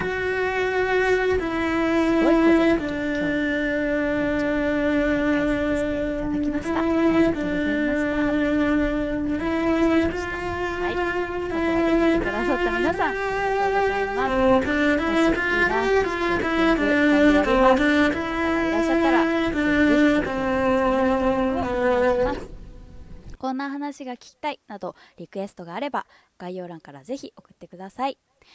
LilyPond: \new Staff \with { instrumentName = "cello" } { \time 4/4 \tempo 4 = 86 fis'2 e'2 | d'1~ | d'4. e'4 d'4.~ | d'4. e'4 f'4.~ |
f'8 e'4 f'4 g'4.~ | g'8 c'8 d'8 e'8 f'8 g'8 f'8 e'8 | d'4 c'8 d'8 e'2 | d'4 c'2 b4 | }